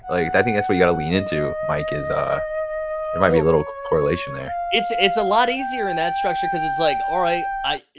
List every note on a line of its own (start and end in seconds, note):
0.00 1.11 F#5
1.11 3.32 D#5
3.32 4.43 C#5
4.44 5.55 F5
5.55 7.77 G5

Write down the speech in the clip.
Like I think that's what you gotta lean into, Mike, is uh there might well, be a little correlation there. It's it's a lot easier in that structure because it's like, all right, I